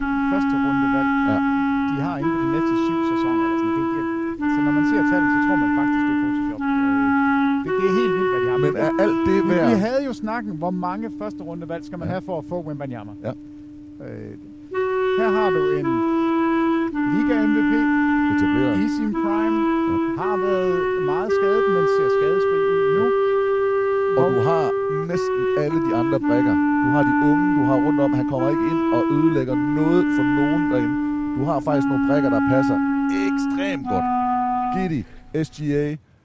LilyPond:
\new Staff \with { instrumentName = "clarinet" } { \time 4/4 \tempo 4 = 55 cis'2 e'2 | d'2 cis'4 fis'4 | e'4 d'2.~ | d'4. fis'4 e'4 d'8~ |
d'4. e'4 fis'4 g'8~ | g'2. fis'8 e'8 | d'2 e'4 d'4~ | d'4 cis'2 b4 | }